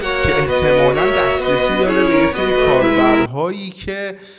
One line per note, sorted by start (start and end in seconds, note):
0.00 0.47 A#3
0.00 1.85 F#4
0.00 0.47 C#5
0.00 0.47 F#5
0.47 0.92 B3
0.47 0.94 B4
0.47 0.95 D#5
0.92 1.38 A#3
0.92 1.39 C#5
0.92 1.42 E5
1.38 1.85 B3
1.38 1.86 B4
1.38 1.88 D#5
1.85 2.31 C#4
1.85 2.31 E4
1.85 2.10 G#4
1.85 2.34 C#5
2.10 2.33 A#4
2.31 2.55 B3
2.31 2.80 F#4
2.31 3.02 B4
2.31 2.80 D#5
2.55 2.79 A3
2.80 3.26 G#3
2.80 3.26 E4
2.80 3.26 E5
3.04 3.26 A#4